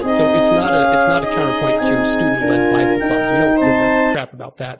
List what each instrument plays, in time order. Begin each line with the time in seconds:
0.00 tuba C4, horn D#4, viola G#4, clarinet D#5
0.61 tuba C#4, horn C#4, clarinet F5
1.21 horn D#4, clarinet D#5
1.78 tuba C4, clarinet G#5
2.41 tuba D4, horn F4, viola A#4
2.99 horn D#4, tuba D#4, clarinet G5
3.56 tuba C4, viola C5, clarinet A5